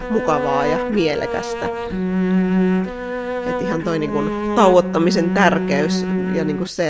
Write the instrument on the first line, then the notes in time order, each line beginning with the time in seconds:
cello
0.00 B3
0.95 A#3
1.91 F#3
2.84 B3
3.82 G#3
4.76 F#3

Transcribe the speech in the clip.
mukavaa ja mielekästä. Et ihan toi niin kun, tauottamisen tärkeys ja niin se,